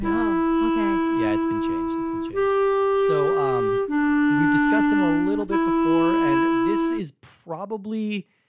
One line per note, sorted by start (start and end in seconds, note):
0.02 2.33 E4
2.33 3.88 G4
3.88 5.44 D4
5.49 7.00 E4